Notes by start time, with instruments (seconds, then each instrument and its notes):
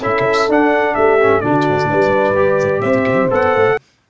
0.00 tuba C#4, trombone E4, horn A4, trumpet E5
0.48 tuba D4, trombone D4, trumpet F#5
0.94 tuba A3, horn G4, trumpet E5
1.19 trombone C#4
1.40 tuba D3, trombone D4, horn F#4, trumpet D5
1.89 tuba G3, horn B4
2.35 trombone G4
2.81 tuba C4, horn C5, trumpet E5
3.30 tuba B3, trombone A4, trumpet F#5
3.55 tuba A3